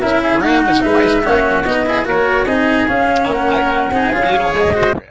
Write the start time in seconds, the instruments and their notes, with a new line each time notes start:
0.00 tuba C#4, cello E4, oboe A#4, flute E5
0.22 oboe G#4
0.40 cello D#4, tuba D#4, oboe F#4, flute F#5
0.81 tuba G#3, oboe B4, flute E5
1.23 tuba A#3, cello C#4, oboe F#4
1.63 tuba B3, cello D#4, flute D#5
1.86 cello E4, oboe G#4
2.05 tuba A#3, cello F#4, oboe A#4, flute C#5
2.46 tuba C4, cello D#4, oboe G#4, flute D#5
2.87 cello C#4, tuba C#4, flute F5
3.26 tuba A#3, oboe A#4, flute F#5
3.90 tuba C4, cello D#4, oboe G#4
4.12 tuba C#4, cello F4, flute F5
4.24 cello F#4
4.33 cello G#4, oboe C#5
4.53 tuba G#3, flute D#5
4.73 cello F#4, oboe C5